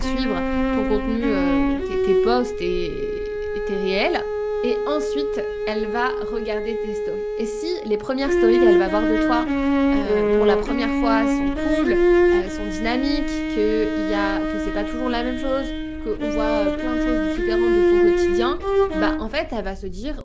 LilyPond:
\new Staff \with { instrumentName = "viola" } { \time 4/4 \tempo 4 = 100 c'2 cis'4 fis'4 | gis'1~ | gis'1~ | gis'4.~ gis'16 f'4 dis'4 cis'16~ |
cis'8. gis4 cis'4. dis'8 f'16~ | f'8. dis'2.~ dis'16~ | dis'2. d'4 | dis'4 f'2 g'8 dis'8 | }